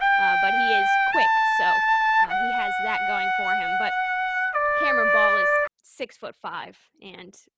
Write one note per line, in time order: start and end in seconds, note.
0.00 1.13 G5
1.13 2.26 A5
2.30 4.53 F#5
4.53 5.67 D5